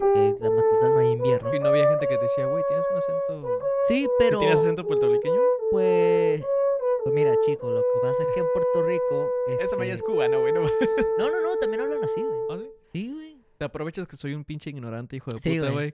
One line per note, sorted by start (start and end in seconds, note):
0.00 0.39 G4
0.41 1.19 A4
1.19 1.39 B4
1.41 1.61 C#5
1.62 1.99 D5
1.99 3.39 C#5
3.42 3.60 B4
3.60 4.00 C#5
4.00 4.38 B4
4.38 4.78 A4
4.82 5.22 G#4
5.22 5.59 B4
5.59 6.39 A4
6.40 6.80 C#5
6.80 6.99 B4
6.99 7.59 A4
7.59 9.99 B4
9.99 12.79 A4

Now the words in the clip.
Que a Mazatlán no hay invierno. Y no había gente que te decía, güey, ¿tienes un acento... Sí, pero... ¿Tienes acento puertorriqueño, güey? Pues, pues mira, chicos, lo que pasa es que en Puerto Rico. Esa maya es este, cubana, güey. No, No, no, no, también hablan así, güey. ¿Ah, sí? Sí, güey. Te aprovechas que soy un pinche ignorante, hijo de Sí, puta, güey.